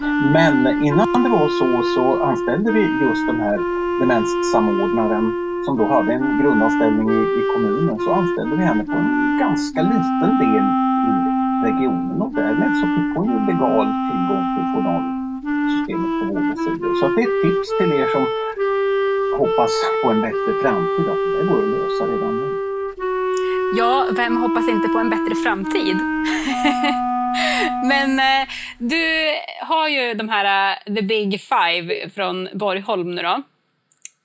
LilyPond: \new Staff \with { instrumentName = "clarinet" } { \time 4/4 \tempo 4 = 68 d'4 f'2 dis'4 | f'2~ f'8 dis'8 d'4 | g'4 f'8 dis'8 d'4 c'4~ | c'2 d'4 c'4~ |
c'4. d'8 e'8 d'16 e'16 f'8 g'8 | a'4 g'4 a'4 g'4~ | g'2 fis'4. e'8~ | e'4 dis'4 b2 | }